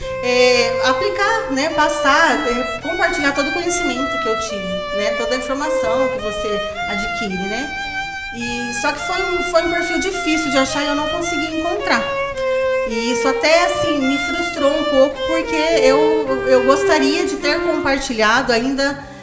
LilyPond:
\new Staff \with { instrumentName = "violin" } { \time 4/4 \tempo 4 = 107 c''2. d''4 | e''4 fis''4 g''8 f''8 e''4 | d''2 c''4 dis''4 | f''4 g''2 gis''4 |
f''4 fis''4 f''4 dis''4 | f''8 dis''8 cis''4 c''4 ais'4 | d''4 f''4 d''4 c''8 ais'8 | a'4 g'2 f'4 | }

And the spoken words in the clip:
é, aplicar, né, passar, é, compartilhar todo o conhecimento que eu tive, né, toda a informação que você adquire, né. E só que foi um, foi um perfil difícil de achar e eu não consegui encontrar. E isso até assim me frustrou um pouco porque eu, eu gostaria de ter compartilhado ainda,